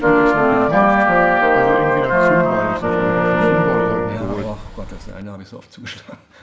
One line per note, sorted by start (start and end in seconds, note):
0.00 0.34 A#3
0.00 0.35 D4
0.00 0.70 F4
0.00 1.41 D5
0.34 0.69 A3
0.34 0.69 C4
0.69 1.06 G3
0.69 2.08 A#3
0.69 2.08 G4
1.07 1.40 F3
1.40 2.09 D#3
1.40 2.80 C5
2.08 2.80 F3
2.08 2.78 A3
2.08 2.43 F4
2.44 2.79 D#4
2.78 4.19 A#2
2.78 4.18 F3
2.78 4.20 D4
2.78 4.22 A#4